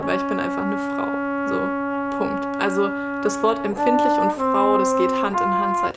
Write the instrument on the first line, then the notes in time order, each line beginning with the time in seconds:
trombone
0.00 C#4
3.76 D4
4.36 C4
5.33 F4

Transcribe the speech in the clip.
ja. weil ich bin einfach eine Frau. So, Punkt. Also das Wort empfindlich und Frau, das geht Hand in Hand, seit